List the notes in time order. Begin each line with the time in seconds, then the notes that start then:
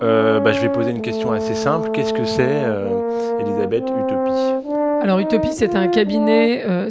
0.00 C#4
0.95 A3
2.79 A#3
3.73 C4
4.63 D4
5.10 D#4
5.57 F4
6.05 D4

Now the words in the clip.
euh, bah, je vais poser une question assez simple. Qu'est-ce que c'est, Elisabeth, Utopie? Alors, Utopie, c'est un cabinet.